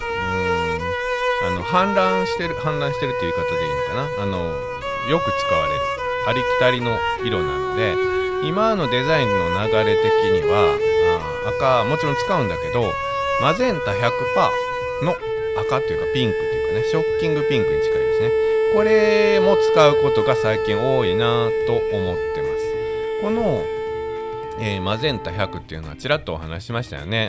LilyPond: \new Staff \with { instrumentName = "violin" } { \time 4/4 \tempo 4 = 75 ais'4 b'4 ais'4 b'4~ | b'2 cis''4. b'8~ | b'8 ais'8 fis'2 b'4 | a'4 gis'8 a'8 b'2 |
cis''4 b'2 a'4~ | a'1~ | a'1~ | a'1 | }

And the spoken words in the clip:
うーん。あの氾濫してる氾濫してるっていう言い方でいいのかな？あのよく使われる。ありきたりの色なので今のデザインの流れ的にはあ赤もちろん使うんだけど マゼンタ100% の赤っていうかピンクっていうかねショッキングピンクに近いですね。これも使うことが最近多いなと思ってます。この えー、マゼンタ100っていうのはちらっとお話しましたよね。